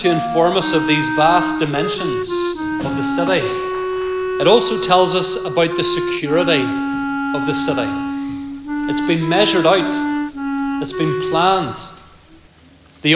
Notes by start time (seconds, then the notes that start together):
0.00 A#3
0.57 D#4
1.70 G#4
1.96 F#4
2.26 F4
2.54 D#4
2.81 C#4
3.37 F#4
5.66 F4
6.21 C#4
8.63 D4
9.17 E4
9.73 D4
10.32 C#4
10.88 F#4